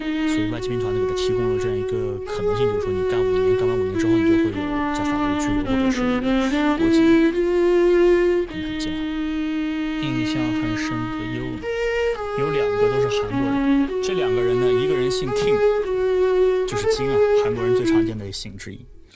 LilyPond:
\new Staff \with { instrumentName = "viola" } { \time 4/4 \tempo 4 = 106 dis'4 fis'2. | gis'4 fis'2 e'4 | d'2 c'8 b8 c'8 d'8 | e'4 f'2 dis'4~ |
dis'1~ | dis'8 ais'4 gis'2 cis'8~ | cis'8 fis'2~ fis'8 gis'4 | fis'4. gis'16 a'16 gis'4 fis'8 e'8 | }